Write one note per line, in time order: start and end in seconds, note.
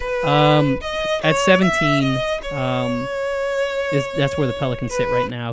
0.00 0.80 B4
0.81 1.21 D#5
1.21 1.61 C#5
1.61 2.00 E5
2.00 2.40 D#5
2.42 4.89 C#5
4.89 5.29 B4